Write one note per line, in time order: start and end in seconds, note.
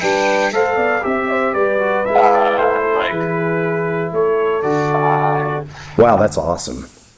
0.00 0.51 G3
0.00 0.52 D4
0.00 0.52 B4
0.00 0.51 G5
0.51 0.76 A3
0.51 1.01 A4
0.51 0.76 C5
0.51 1.04 F5
0.76 1.02 B3
0.76 1.02 D5
1.01 1.54 C4
1.01 1.78 G4
1.01 1.54 E5
1.01 1.29 E5
1.29 1.53 C5
1.53 2.05 G3
1.53 2.81 B4
1.53 2.05 D5
1.78 2.04 F#4
2.05 2.58 G#3
2.05 4.62 E4
2.05 2.31 E5
2.33 2.58 D5
2.58 3.09 A3
2.58 3.08 C5
2.81 3.06 A4
3.08 4.12 E3
3.08 4.12 G#4
3.08 4.11 B4
4.12 4.62 A3
4.12 5.67 A4
4.12 4.62 C#5
4.62 5.65 D3
4.62 5.65 F#4
4.62 5.65 D5